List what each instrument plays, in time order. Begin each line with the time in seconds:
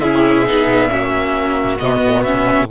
0.00 cello C#4, viola E4, violin G#4 E5
0.46 cello B3, viola D#4
0.88 cello A#3, viola C#4, violin F#4
1.78 cello B3, viola B3, violin D#5
2.23 viola C#4, violin E5